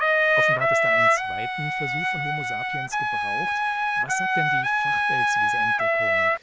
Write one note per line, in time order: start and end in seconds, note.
0.00 0.58 D#5
0.59 1.17 E5
1.17 2.90 F#5
2.91 4.06 G#5
4.08 4.63 F#5
4.63 5.78 G#5
5.78 6.36 E5